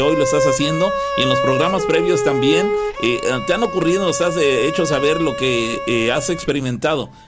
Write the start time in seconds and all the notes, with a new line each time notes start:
0.00 C5
0.59 C#5
1.76 G#4
2.94 C#5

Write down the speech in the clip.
hoy, lo estás haciendo y en los programas previos también. Eh, te han ocurrido, nos has eh, hecho saber lo que has experimentado.